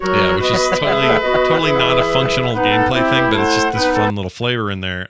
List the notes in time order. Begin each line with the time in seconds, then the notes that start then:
0.00 F#3 F#4 A#4 C#5
0.38 B3 B4 D#5
0.81 G#3 G#4 E5
1.00 A3
1.20 B3 F#4 D#5
1.58 E3 G#4 E5
2.53 B3 D#4 F#5
2.69 A4
2.91 C4 E4 G4 E5
3.12 B3
3.31 A3 C5 F#5
3.72 B3 D#4 B4
3.93 A4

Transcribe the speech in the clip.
Yeah, which is totally totally not a functional gameplay thing, but it's just this fun little flavor in there,